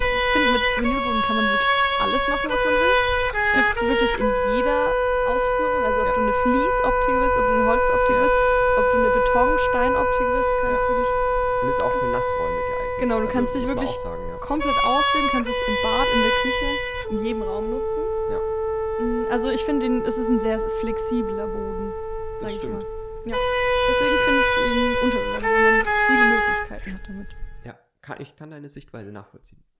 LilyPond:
\new Staff \with { instrumentName = "oboe" } { \time 4/4 \tempo 4 = 72 b'4 cis''2 b'4 | gis'8 ais'8 b'2.~ | b'1~ | b'1~ |
b'4. cis''4 b'4.~ | b'8 a'2.~ a'8~ | a'1 | b'2~ b'8 a'8 gis'4 | }